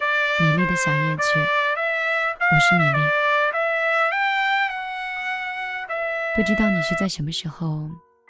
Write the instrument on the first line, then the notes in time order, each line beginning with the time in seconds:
trumpet
0.00 D5
0.57 C5
1.18 D5
1.76 E5
2.40 F5
2.79 E5
2.93 D5
3.52 E5
4.11 G5
4.69 F#5
5.89 E5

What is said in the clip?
米粒的小夜曲，我是米粒。不知道你是在什么时候